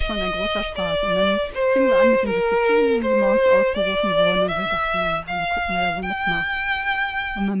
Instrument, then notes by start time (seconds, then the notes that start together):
violin
0.00 D#5
0.75 D5
1.54 C5
2.25 A#4
3.02 C5
3.74 D5
4.48 E5
5.27 F5
6.02 G5